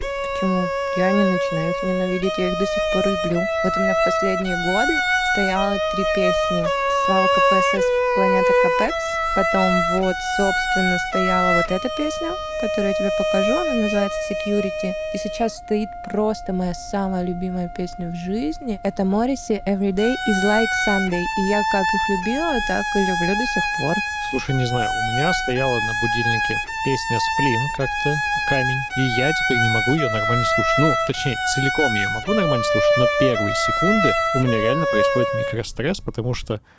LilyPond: \new Staff \with { instrumentName = "violin" } { \time 4/4 \tempo 4 = 54 cis''2 dis''4 e''4 | fis''4 dis''4 cis''4 b'4 | e''4 fis''4 e''8 dis''4.~ | dis''2 f''2~ |
f''2 fis''4 a''4 | gis''2 fis''4 gis''4 | a''4 gis''4 fis''4 e''4 | fis''4 d''4 e''4 cis''4 | }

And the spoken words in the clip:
Почему? Я не начинаю их ненавидеть, я их до сих пор люблю. Вот у меня в последние годы стояло три песни. Слава КПСС планета Капекс. Потом вот, собственно, стояла вот эта песня, которую я тебе покажу. Она называется Security. И сейчас стоит просто моя самая любимая песня в жизни. Это Морриси Every Day is Like Sunday. И я как их любила, так и люблю до сих пор. Слушай, не знаю, у меня стояла на будильнике песня «Сплин» как-то, «Камень», и я теперь не могу ее нормально слушать. Ну, точнее, целиком я могу нормально слушать, но первые секунды у меня реально происходит микростресс, потому что